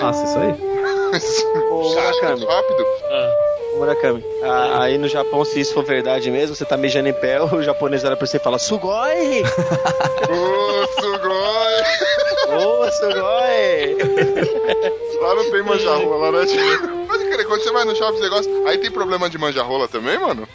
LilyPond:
\new Staff \with { instrumentName = "horn" } { \time 4/4 \tempo 4 = 100 d'4 g'4 a'4 b'4 | c''4 d''4 ais'4 a'4~ | a'2. d''4~ | d''2. c''4~ |
c''2~ c''8 d''8 e''4 | d''2 c''4 g'4 | a'4 ais'4 a'4 g'4 | f'8 g'8 a'4. g'4 fis'8 | }